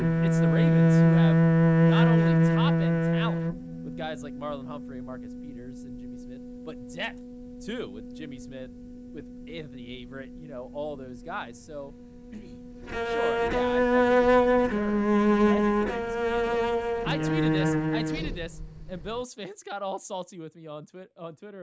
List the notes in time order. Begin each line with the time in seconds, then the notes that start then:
0.00 E3
3.50 B3
12.93 A#3
13.51 B3
14.70 G#3
15.88 A#3
17.06 D#3